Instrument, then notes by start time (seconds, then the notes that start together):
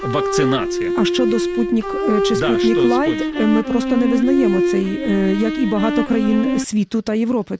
viola
0.00 G4
0.57 F4
1.81 G4
2.41 F4
3.02 D#4
3.33 D4
3.63 C4
4.23 F4
4.85 D#4
5.76 D4
6.06 C4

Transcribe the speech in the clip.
вакцинации. А щодо Спутник чи Да, Спутник що Лайт, Спут- ми просто не визнаємо цей, е, як і багато країн світу та Європи.